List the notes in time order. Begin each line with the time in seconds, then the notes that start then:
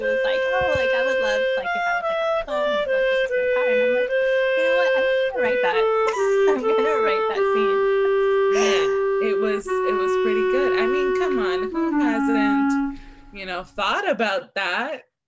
0.00 C5
1.63 F5
2.01 E5
2.48 D5
2.86 C5
3.29 B4
4.08 C5
5.33 B4
5.72 A4
6.15 G4
6.61 A4
7.35 G4
9.65 F#4
11.71 E4
11.90 D4
12.10 C#4